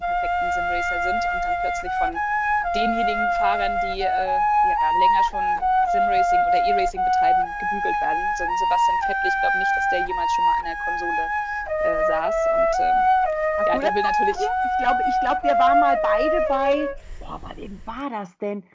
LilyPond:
\new Staff \with { instrumentName = "flute" } { \time 4/4 \tempo 4 = 113 f''2.~ f''8 fis''8 | gis''4 f''2~ f''8 fis''8 | gis''4 ais''4 gis''8 fis''8 f''4~ | f''4 fis''4 gis''2 |
ais''4 g''2 ais''4 | gis''2 dis''4 e''4 | fis''4 dis''4 gis''4 fis''4~ | fis''4 f''4 dis''4 cis''4 | }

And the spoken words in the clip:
perfekten Sim-Racer sind und dann plötzlich von denjenigen Fahrern, die äh, ja länger schon Simracing oder E-Racing betreiben, gebügelt werden. So ein Sebastian Vettel, ich glaube nicht, dass der jemals schon mal an der Konsole äh, saß. Und ähm, ja, der will natürlich. Ich glaube, ich glaube, wir waren mal beide bei boah, bei wem war das denn?